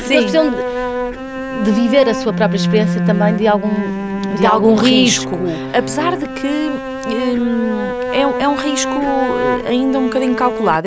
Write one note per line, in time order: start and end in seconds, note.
0.00 1.13 B3
1.14 2.27 C4
2.27 3.41 F3
3.41 4.54 G3
4.54 6.21 C3
6.21 7.34 C4
7.37 8.44 B3
8.44 9.01 C4
9.05 9.60 B3
9.60 10.73 A3